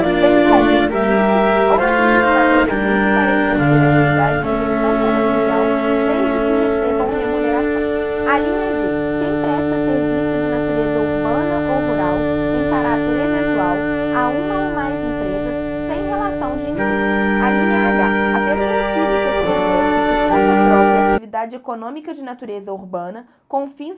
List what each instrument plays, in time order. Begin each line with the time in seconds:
0.00 double bass A#3, cello D4, flute F4, clarinet D5
0.48 double bass A3
0.89 double bass G3, cello G4, flute A#4, clarinet E5
1.78 double bass A3, cello F4, flute C5, clarinet F5
2.23 cello D#4
2.67 double bass G3, cello D4, flute A#4, clarinet G5
3.56 double bass D3, flute A4, clarinet F5
4.42 double bass A3, cello C#4, clarinet E5
7.08 cello D4, double bass D4, clarinet F#5
8.86 double bass D3
16.75 double bass G3, flute A#4, clarinet G5
18.56 cello G4, clarinet D5
19.44 double bass F#3, cello D4, flute A4
20.29 double bass G3, flute G4, clarinet A#4